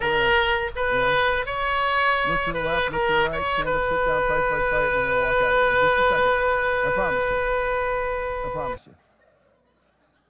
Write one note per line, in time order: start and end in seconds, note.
0.00 0.71 A#4
0.75 1.45 B4
1.45 2.54 C#5
2.54 2.90 B4
2.92 3.28 A#4
3.32 3.65 C#5
3.65 8.77 B4